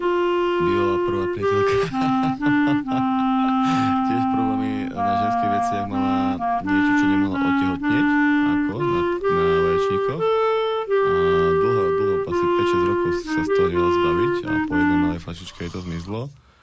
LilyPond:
\new Staff \with { instrumentName = "clarinet" } { \time 4/4 \tempo 4 = 127 f'2. g'4 | c'4 d'4 c'2~ | c'2~ c'8 ais4.~ | ais8 c'4 ais8 d'4. cis'8~ |
cis'8 d'2 f'4 g'8~ | g'4. a'4. g'4~ | g'2 f'2 | dis'8 g'8 f'4. dis'8 d'4 | }